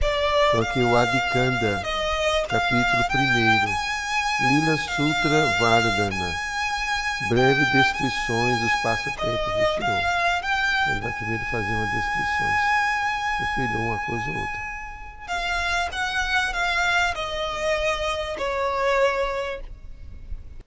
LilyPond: \new Staff \with { instrumentName = "violin" } { \time 4/4 \tempo 4 = 98 d''4 f''2 dis''4 | f''4 g''4 gis''2 | f''2 gis''2 | g''4 gis''2 dis''4 |
f''4 g''4 gis''2~ | gis''1~ | gis''4 f''4 fis''4 f''4 | dis''2 cis''2 | }